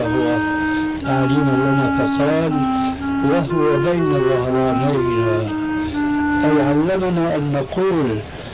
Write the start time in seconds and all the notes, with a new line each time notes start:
0.00 D#4
0.99 C#4
2.46 C4
2.96 C#4
3.45 F4
3.94 F#4
4.46 C4
4.93 F4
5.42 D#4
5.89 D4